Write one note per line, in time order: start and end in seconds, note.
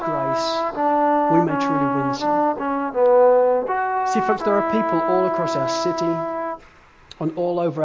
0.00 0.73 E4
0.74 1.47 D4
1.47 2.19 C#4
2.19 2.55 D4
2.58 2.92 C#4
2.92 3.66 B3
3.67 4.39 F#4
4.39 6.59 E4